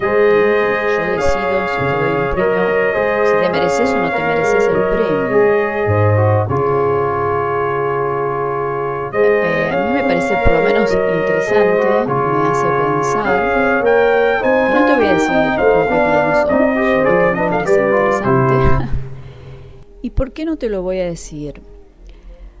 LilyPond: <<
  \new Staff \with { instrumentName = "trumpet" } { \time 4/4 \tempo 4 = 102 dis''2 f''2 | dis''2 f''2 | dis''2. cis''4~ | cis''2.~ cis''8 dis''8~ |
dis''8 f''2 dis''4.~ | dis''8 cis''2 f''4 g''8~ | g''8 gis''4 g''4 f''4. | dis''4 d''8 dis''16 f''16 d''4 c''4 | }
  \new Staff \with { instrumentName = "horn" } { \time 4/4 c''2 cis''2~ | cis''4 c''4 cis''2~ | cis''2 c''4 gis'4~ | gis'2.~ gis'8 c''8~ |
c''8 cis''2. c''8~ | c''8 gis'2 cis''4.~ | cis''8 c''4 ais'8 dis''8 c''8 d''4~ | d''8 c''4 b'16 a'16 b'4 g'4 | }
  \new Staff \with { instrumentName = "trombone" } { \time 4/4 gis'1 | ais'4 gis'2 ais'4~ | ais'4 gis'4. fis'8 f'4~ | f'2.~ f'8 gis'8~ |
gis'4. ais'2 gis'8 | fis'8 f'2 gis'4 ais'8~ | ais'8 dis'8 f'8 g'8 dis'4 d'4 | dis'8 g'8 gis'8 d'8 g'8 f'8 e'4 | }
  \new Staff \with { instrumentName = "tuba" } { \time 4/4 gis2 cis'4 cis4 | fis4 gis4 cis'8 c'8 ais8 gis8 | fis4 gis4 gis,4 cis4~ | cis2.~ cis8 gis8~ |
gis8 cis'8 c'8 ais8 gis8 fis4 gis8~ | gis8 cis2 cis'8 c'8 ais8~ | ais8 c'8 d'8 dis'8 c'8 a8 b4 | c'4 f4 g4 c4 | }
>>